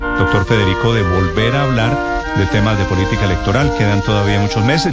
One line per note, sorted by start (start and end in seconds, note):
0.00 0.43 A#2
0.00 0.42 D4
0.00 0.45 F4
0.00 0.44 A#4
0.43 0.86 A#3
0.43 0.88 F4
0.43 0.89 A#4
0.43 1.33 D5
0.86 1.31 B3
0.86 1.77 G4
0.86 1.33 D5
1.33 1.78 C4
1.33 1.78 C5
1.33 1.80 D#5
1.77 2.22 D4
1.77 2.22 F4
1.77 2.68 A#4
1.77 2.22 F5
2.22 2.46 D#4
2.22 3.57 D#4
2.22 3.12 G5
2.46 2.69 D4
2.68 2.92 C4
2.68 3.58 C5
2.93 3.15 A#3
3.14 3.56 G#3
3.14 4.03 F5
3.56 4.01 A#3
3.56 4.01 D4
3.56 4.25 A#4
4.01 4.91 D#3
4.01 4.46 D#4
4.01 4.26 G5
4.25 4.45 G#4
4.25 4.48 F5
4.45 4.91 C#4
4.45 4.90 A#4
4.45 4.91 G5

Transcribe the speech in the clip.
doctor Federico, de volver a hablar de temas de política electoral. Quedan todavía muchos meses.